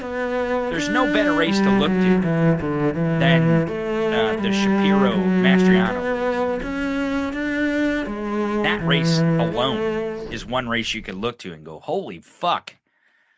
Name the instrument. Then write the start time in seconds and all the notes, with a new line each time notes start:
cello
0.00 B3
0.75 D4
1.46 G3
1.86 F#3
2.23 E3
2.60 D3
2.94 E3
3.67 A3
4.38 G3
5.13 F#3
5.86 B3
6.62 C#4
7.33 D4
8.06 G#3
8.79 E3
9.52 A3